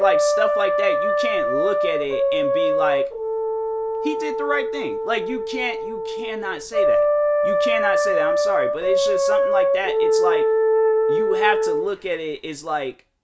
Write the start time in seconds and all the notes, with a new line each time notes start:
0.00 D5
2.09 C#5
3.11 A4
6.72 D5
8.80 C#5
9.84 A4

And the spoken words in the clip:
like stuff like that, you can't look at it and be like, he did the right thing. Like you can't, you cannot say that. You cannot say that. I'm sorry, but it's just something like that. It's like you have to look at it as like,